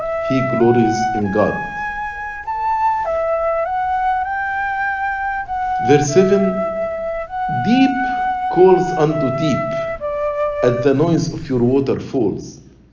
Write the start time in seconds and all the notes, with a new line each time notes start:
0.00 E5
0.60 F#5
1.23 G#5
2.45 A5
3.05 E5
3.65 F#5
4.24 G5
5.45 F#5
6.07 E5
7.26 F#5
9.07 E5
9.99 D5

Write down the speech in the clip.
he glories in God. Verse 7 Deep calls unto deep at the noise of your waterfalls.